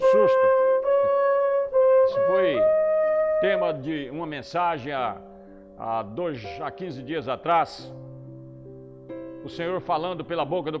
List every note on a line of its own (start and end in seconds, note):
0.00 0.83 C5
0.83 1.67 C#5
1.71 2.11 C5
2.11 2.53 C#5
2.53 3.80 D#5
3.80 10.77 C#5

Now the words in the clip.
susto. Isso foi tema de uma mensagem há, há, dois, há 15 dias atrás. O Senhor falando pela boca do